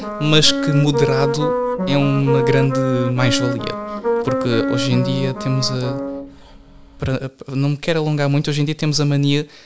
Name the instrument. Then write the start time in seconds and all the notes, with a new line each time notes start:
bassoon
0.00 G#3
0.41 C#4
0.92 A#3
1.37 B3
1.77 F#3
1.99 G#3
2.25 A#3
2.67 C4
3.16 C#4
3.57 G#3
4.02 A#3
4.25 C4
4.47 C#4
4.89 F#3
5.33 G#3
5.80 C#3